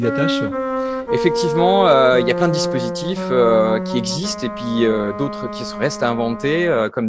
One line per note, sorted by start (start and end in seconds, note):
0.00 0.50 C#4
0.50 1.03 C4
1.06 2.11 A#3
2.11 3.14 F3
3.14 4.19 F#3
4.22 6.83 G#3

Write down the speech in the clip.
d'attache. Effectivement, euh, il y a plein de dispositifs euh, qui existent et puis euh, d'autres qui restent à inventer, comme